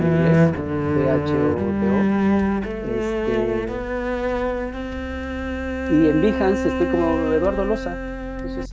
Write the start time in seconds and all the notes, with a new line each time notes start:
0.00 E3
0.56 D3
1.57 G3
2.64 A3
3.68 B3
4.73 C4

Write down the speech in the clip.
en inglés, P-H-O-T-O. Este, y en Behance estoy como Eduardo Loza. Entonces